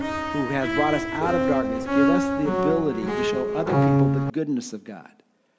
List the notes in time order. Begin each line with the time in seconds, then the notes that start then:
0.00 D#4
0.61 E4
1.25 C4
1.86 C#4
2.45 F#3
3.08 G#3
3.70 C#3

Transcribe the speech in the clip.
who has brought us out of darkness, give us the ability to show other people the goodness of God.